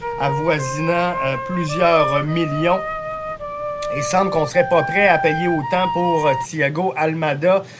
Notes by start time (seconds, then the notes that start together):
0.01 A#4
0.57 C5
1.67 D5
2.26 D#5
3.38 D5
4.52 G5
5.61 A#5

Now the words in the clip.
avoisinant euh, plusieurs millions. Il semble qu'on ne serait pas prêt à payer autant pour euh, Thiago Almada.